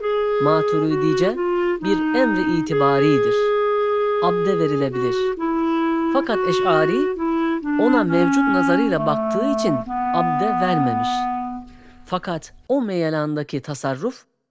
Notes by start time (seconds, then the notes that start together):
0.00 G#4
0.87 F#4
1.33 F4
1.79 D#4
2.68 G#4
4.89 F#4
5.36 E4
6.28 F#4
7.15 E4
7.60 D4
8.05 C#4
8.94 A3
9.85 B3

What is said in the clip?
maturidice bir emri itibaridir. Abde verilebilir. Fakat eş'ari, ona mevcut nazarıyla baktığı için abde vermemiş. Fakat o meyelandaki tasarruf